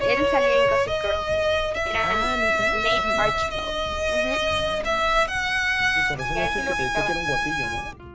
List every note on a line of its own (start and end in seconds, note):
0.00 0.87 C#5
0.87 1.74 D#5
1.74 3.50 E5
3.50 4.82 D#5
4.84 5.27 E5
5.27 6.15 F#5
6.18 7.93 G#5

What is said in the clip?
Él salía en Gossip Girl. Era Ah, ¿neta? Nate Órale. Archibald. Ah, sí, con razón Sí, a ese sí que que era un guapillo, ¿no?